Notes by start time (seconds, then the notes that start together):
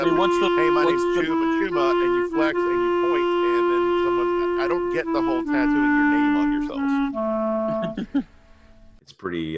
0.00 F4
1.25 E4
1.68 F4
2.29 E4
2.51 F4
5.02 E4
5.44 D4
6.72 C#4
7.11 A3